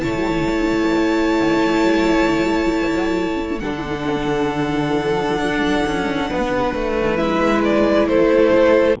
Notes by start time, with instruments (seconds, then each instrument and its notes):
0.00 cello A3, viola E4, violin C#5 A5
3.59 cello D3, viola D4, violin A4 F#5
5.38 cello D4
5.86 cello C#4
6.29 cello B3, violin B4
6.74 cello A3
7.15 cello G#3, viola E4, violin E5
7.63 violin D5
8.07 cello A3, violin A4 C5